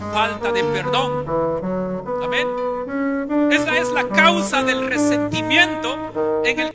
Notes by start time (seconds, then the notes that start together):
0.00 G#3
0.39 A#3
0.82 B3
1.26 E3
1.61 F#3
2.04 B3
2.86 C#4
3.27 D4
3.68 B3
4.09 G3
4.50 C4
4.93 D4
5.30 D#4
6.13 D#3
6.55 D#4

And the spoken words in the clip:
falta de perdón. Amén. Esa es la causa del resentimiento en el